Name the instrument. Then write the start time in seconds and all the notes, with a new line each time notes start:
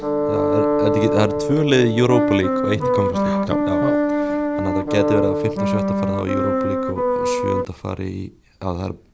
bassoon
0.00 D3
2.06 D4
2.41 C4
2.79 B3
3.12 G3
3.48 D4
4.85 D3
5.55 G3
6.25 C4
6.94 B3